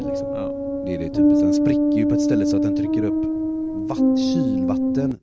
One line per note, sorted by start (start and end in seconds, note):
0.00 1.13 C#4
1.14 2.84 D4
2.84 3.96 D#4
3.96 5.09 C4